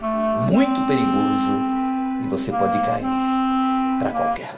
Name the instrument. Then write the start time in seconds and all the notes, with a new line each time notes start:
clarinet
0.01 A3
0.51 C4
2.50 A#3
3.00 C4
4.11 A#3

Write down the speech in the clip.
muito perigoso e você pode cair para qualquer